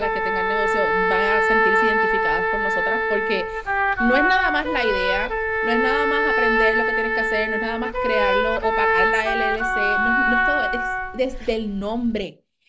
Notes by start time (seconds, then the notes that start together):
0.00 A4
3.65 G4
3.96 F#4
4.64 B4
5.29 A4
7.93 B4
8.61 A4
9.24 G4
9.58 F#4